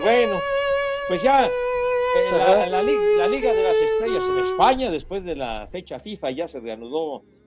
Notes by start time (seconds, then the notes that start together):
0.00 C#5
1.36 B4
2.69 G#4
3.40 A4
4.05 F#4